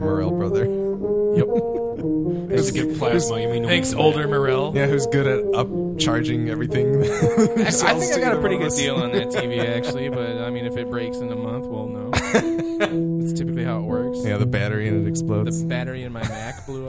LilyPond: \new Staff \with { instrumentName = "tuba" } { \time 4/4 \tempo 4 = 121 dis8 f8 g4 gis4 ais4 | dis8 f8 g8 dis8 ais4. c'8 | ais8 gis8 g8 gis8 ais8 gis8 g8 f8 | dis4. gis4 ais4 b8~ |
b1~ | b1~ | b4 e'4 e2 | b4 b,4 e2 | }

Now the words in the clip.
Morel brother. Yep. Thanks to give plasma. You mean no Thanks, older Morel. Yeah, who's good at upcharging everything. I sells think I got a pretty good deal on that TV, actually. But I mean, if it breaks in a month, we'll know. That's typically how it works. Yeah, the battery and it explodes. The battery in my Mac blew